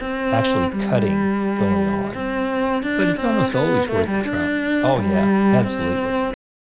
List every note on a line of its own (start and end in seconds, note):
0.00 0.71 C4
0.72 2.13 G3
2.14 2.82 C4
2.82 3.16 D4
3.16 3.51 C4
3.53 3.88 B3
3.88 4.06 A3
4.07 4.24 G3
4.24 4.94 D4
4.97 5.63 G3
5.63 6.34 C4